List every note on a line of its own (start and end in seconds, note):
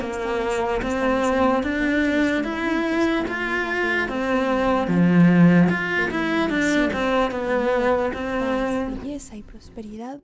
0.00 0.81 A#3
0.81 1.63 C4
1.63 2.44 D4
2.44 3.25 E4
3.28 4.08 F4
4.08 4.87 C4
4.87 5.68 F3
5.69 6.10 F4
6.10 6.49 E4
6.49 6.90 D4
6.93 7.30 C4
7.30 8.12 B3
8.13 8.94 C4